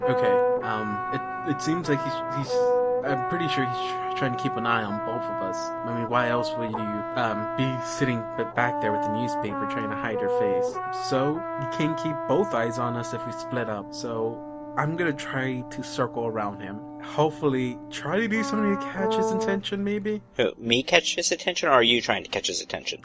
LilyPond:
\new Staff \with { instrumentName = "trombone" } { \time 4/4 \tempo 4 = 98 b4 fis'2 e'4 | b4 fis'2. | e'2 dis'4 e'4~ | e'2 d'4. cis'8~ |
cis'8 b4 fis'4 e'4.~ | e'2~ e'8 d'4.~ | d'1~ | d'2 cis'4 a4 | }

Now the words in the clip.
Okay. Um. It it seems like he's he's. I'm pretty sure he's trying to keep an eye on both of us. I mean, why else would you um be sitting back there with the newspaper trying to hide your face? So you can't keep both eyes on us if we split up. So I'm gonna try to circle around him. Hopefully, try to do something to catch his attention. Maybe. Who, me catch his attention or are you trying to catch his attention?